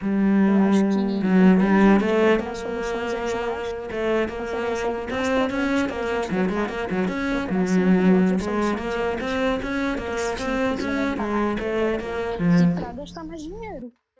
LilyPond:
\new Staff \with { instrumentName = "cello" } { \time 4/4 \tempo 4 = 150 g2. fis4 | g4 a4 ais2~ | ais4.~ ais16 a4 ais4~ ais16~ | ais8. c'4 cis'4 ais4 fis16~ |
fis16 gis8 ais8 fis8 cis'4 fis4~ fis16~ | fis4 gis4 ais4 c'4 | cis'4 ais4 c'4 cis'4 | gis4 a4 ais4 f4 | }